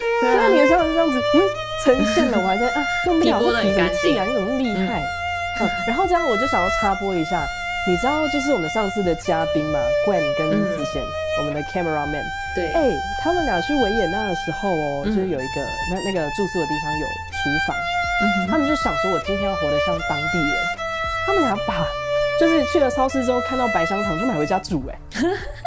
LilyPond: \new Staff \with { instrumentName = "violin" } { \time 4/4 \tempo 4 = 78 ais'8 c''8 d''4 dis''4 f''4 | d''2 f''2 | e''4 f''2. | d''2 dis''4 g''4~ |
g''1 | a''8. ais''16 a''4. g''8 f''4 | e''4 d''4 f''4 e''4 | d''2 e''2 | }